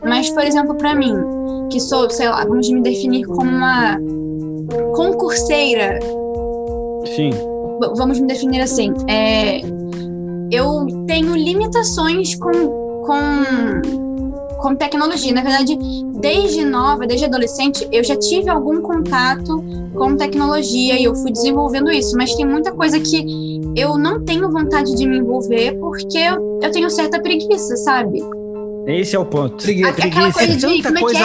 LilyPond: \new Staff \with { instrumentName = "tuba" } { \time 4/4 \tempo 4 = 64 dis'8 d'8 c'4 ais8 gis8 g8 f8 | dis4 ais2.~ | ais4~ ais16 c'4 f4.~ f16~ | f4~ f16 ais4 c'4 cis'8.~ |
cis'16 c'4 gis4 cis'4 gis8.~ | gis16 f4 g4 c'8 ais8 gis8 ais16~ | ais16 dis2 g4.~ g16 | gis1 | }